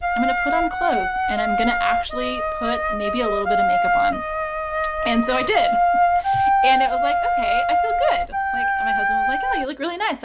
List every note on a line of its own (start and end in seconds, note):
0.01 0.69 F5
0.69 1.35 F#5
1.35 2.04 F5
2.09 3.45 D#5
3.45 4.12 F5
4.12 5.50 D#5
5.53 6.22 F5
6.23 6.88 G5
6.88 8.26 F5
8.31 9.65 G5